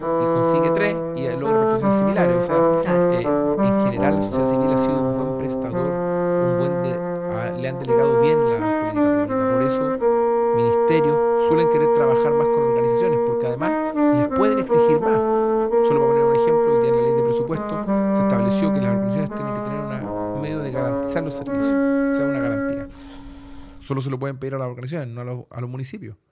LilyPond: \new Staff \with { instrumentName = "bassoon" } { \time 4/4 \tempo 4 = 84 e2 a8 g8 f8 e8 | f8 d8 g8 g,8 c2 | f2. ais4 | dis'8 d'8 c'4 ais2~ |
ais2. dis'8 d'8 | c'8 ais8 a4 ais2~ | ais8 gis8 g2 gis4 | gis,4 cis4 cis'2 | }